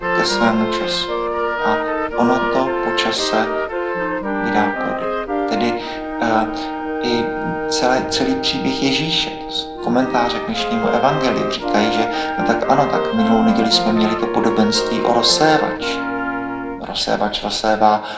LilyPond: <<
  \new Staff \with { instrumentName = "flute" } { \time 4/4 \tempo 4 = 114 c''2 d''4 dis''4 | d''4 c''4 dis''4 c''4 | ais'4 dis''4 f''4 g''4~ | g''1~ |
g''1 | f''4 dis''4 f''4 g''4 | dis''4 f''4. dis''8 cis''4 | c''2 ais'2 | }
  \new Staff \with { instrumentName = "oboe" } { \time 4/4 a'8 ais'8 c''4. ais'4 a'8 | ais'4 a'4 c''8 ais'8 a'4 | g'4. c''8 ais'2~ | ais'1~ |
ais'2. dis''4 | c''2 ais'2 | c''2 ais'8 a'8 ais'4~ | ais'4 a'4 f'2 | }
  \new Staff \with { instrumentName = "clarinet" } { \time 4/4 f'2. dis'4 | f'2 g'4 f'8 dis'8 | d'4 c'8 gis'8 g'8 f'8 dis'4~ | dis'1~ |
dis'2~ dis'8 f'8 g'4 | gis'4 g'4 f'4 dis'8 f'8 | g'4 c'4 f'2 | fis'4 f'8 dis'8 cis'2 | }
  \new Staff \with { instrumentName = "bassoon" } { \time 4/4 f8 g8 a8 f8 ais4 dis4 | ais4 f'4 dis'4 f'8 f8 | g4 c'4 d'4 dis'4~ | dis'4 dis2.~ |
dis2. dis'4 | gis8 ais8 c'4 d'4 dis'8 d'8 | c'8 ais8 a8 g8 f4 ais4 | dis4 f4 ais,2 | }
>>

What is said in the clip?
ke svému času. A ono to po čase vydá plody. Tedy eh, i celé, celý příběh Ježíše. Komentáře k dnešnímu evangeliu říkají, že no tak ano, tak minulou neděli jsme měli to podobenství o rozsévači. Rozsévač rozsévá